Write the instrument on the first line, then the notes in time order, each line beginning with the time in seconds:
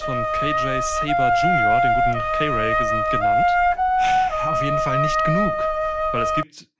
flute
0.00 D#5
1.07 F5
2.13 D#5
3.20 F5
3.75 F#5
4.29 D#5